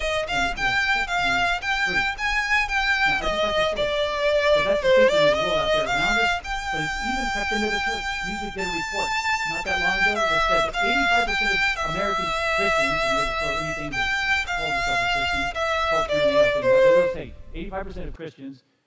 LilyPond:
\new Staff \with { instrumentName = "violin" } { \time 4/4 \tempo 4 = 112 dis''8 f''8 g''4 f''4 g''4 | gis''4 g''4 dis''4 d''4~ | d''4 c''8 d''8 dis''4 f''4 | g''1 |
a''2 g''4 e''4 | f''4 g''4 e''2~ | e''2 g''4 f''4~ | f''4 e''4 d''4 c''4 | }